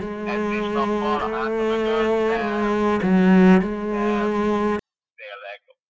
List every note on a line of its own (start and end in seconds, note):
0.00 1.20 G#3
1.20 2.40 A3
2.40 3.00 G#3
3.02 3.61 F#3
3.61 4.79 G#3